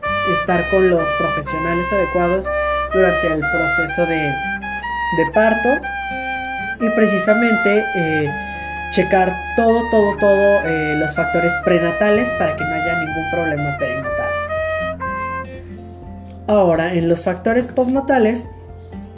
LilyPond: \new Staff \with { instrumentName = "trumpet" } { \time 4/4 \tempo 4 = 124 d''4 dis''4 d''4 c''4~ | c''4 d''4 dis''4 f''4 | g''4. gis''8 ais''4 gis''4 | g''2 dis''4 f''4 |
g''4 gis''2. | ais''4 gis''4 fis''4 f''4 | dis''2 f''4 g''4 | f''8 dis''8 d''4 dis''4 c''4 | }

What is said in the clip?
estar con los profesionales adecuados durante el proceso de, parto y precisamente eh, checar todo, todo, todo eh, los factores prenatales para que no haya ningún problema perinatal. Ahora, en los factores postnatales,